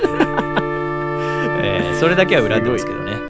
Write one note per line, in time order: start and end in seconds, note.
0.00 2.19 D3
0.00 3.27 F4
0.00 2.74 A4
0.00 3.28 D5
2.19 3.28 D4
2.76 3.28 B4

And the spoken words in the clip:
えーそれだけは恨んでますけどね。